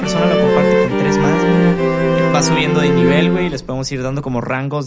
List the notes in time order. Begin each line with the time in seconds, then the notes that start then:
0.00 F#3 A3 A4 D5
0.46 C5
0.89 G3 D4 G4 A#4
1.33 F3
1.76 E3 C4 C5
2.41 A#4
2.63 F3 F4 A4